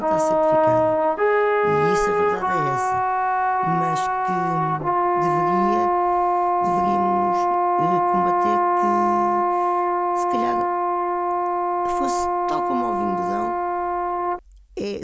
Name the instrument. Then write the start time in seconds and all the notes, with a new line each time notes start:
trombone
0.00 D#4
1.17 G#4
2.41 F#4
4.82 F4